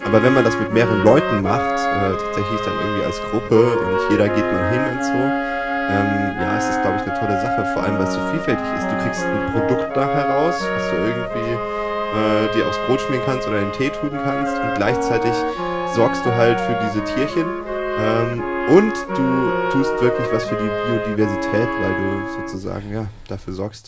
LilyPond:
<<
  \new Staff \with { instrumentName = "flute" } { \time 4/4 \tempo 4 = 85 cis''4. dis''8 f''4 dis''4~ | dis''4 cis''4 dis''4 f''4~ | f''4 fis''4 f''4 dis''4~ | dis''4 cis''8 dis''8 f''4 dis''4~ |
dis''1 | f''4 fis''4 gis''4 fis''8 f''8 | dis''8 cis''8 dis''4 cis''2 | dis''2 cis''2 | }
  \new Staff \with { instrumentName = "oboe" } { \time 4/4 gis'4 ais'8 c''8 cis''4 c''4~ | c''4 ais'4 gis'2~ | gis'2. ais'4 | gis'2 cis''2 |
c''1 | cis''8 c''8 cis''2.~ | cis''4 c''4 gis'4 ais'4~ | ais'8 c''16 cis''16 c''4 gis'2 | }
  \new Staff \with { instrumentName = "clarinet" } { \time 4/4 f'4 fis'4 gis'2~ | gis'4 f'8 fis'8 f'8 dis'8 cis'4~ | cis'4 dis'4 cis'2 | c'4 cis'4 gis'4 ais'4 |
gis'1~ | gis'4 cis'8 dis'8 f'8 cis'8 ais'4 | dis'8 f'8 fis'4 f'4 fis'4~ | fis'4 gis'4 e'2 | }
  \new Staff \with { instrumentName = "bassoon" } { \time 4/4 cis'4 fis4 cis4 gis4~ | gis4 ais4 c'4 cis'4~ | cis'4 c'4 cis'4 fis4 | gis8 fis8 f8 dis8 cis4 fis4 |
gis1 | cis'4 ais4 f4 fis4 | gis2 cis4 fis8 f8 | dis4 gis4 cis2 | }
>>